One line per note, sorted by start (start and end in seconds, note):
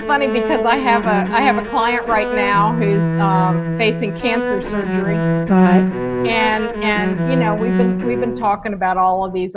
0.00 0.82 A3
0.82 1.03 G#3
1.04 1.25 F#3
1.27 1.65 G#3
1.65 2.07 A#3
2.12 2.53 B3
2.53 4.19 E3
4.19 4.62 B3
4.67 4.85 G#3
4.85 5.04 F#3
5.04 5.47 E3
5.49 5.90 F#3
5.90 6.31 B2
6.31 6.52 B3
6.53 6.74 A#3
6.74 6.95 G#3
6.96 7.15 F#3
7.15 7.57 E3
7.58 8.01 F#3
8.02 8.44 B2